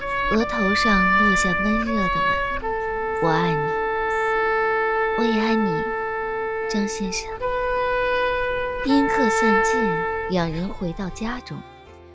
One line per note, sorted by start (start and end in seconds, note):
0.00 0.37 C#5
0.38 1.86 D5
1.86 2.60 C#5
2.61 7.40 A4
7.40 8.88 B4
8.88 10.36 A4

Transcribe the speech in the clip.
额头上落下温热的吻。我爱你，我也爱你，张先生。宾客散尽，两人回到家中。